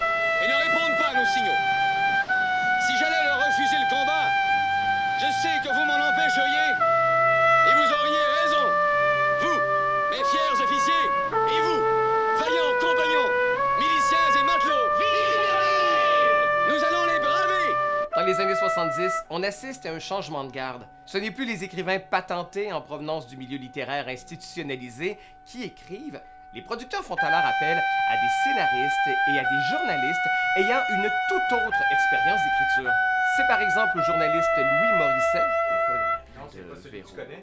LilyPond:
\new Staff \with { instrumentName = "trumpet" } { \time 4/4 \tempo 4 = 53 e''4 g''4 fis''4 g''4~ | g''4 fis''4 e''4 d''4~ | d''4 cis''4 a'4 b'4 | cis''4 d''2. |
e''4 fis''2.~ | fis''1 | g''2 fis''2 | g''4 fis''4 e''2 | }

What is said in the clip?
et ne répondent pas à nos signaux. Si j'allais leur refuser le combat, je sais que vous m'en empêcheriez et vous auriez raison. Vous, mes fiers officiers, et vous, vaillants compagnons, miliciens et matelots. Nous allons les braver Dans les années 70, on assiste à un changement de garde. Ce n'est plus les écrivains patentés en provenance du milieu littéraire institutionnalisé qui écrivent. Les producteurs font alors appel à des scénaristes et à des journalistes ayant une toute autre expérience d'écriture. C'est par exemple le journaliste Louis Morisset, qui n'est pas le mari Non, c'est de pas celui que tu connais.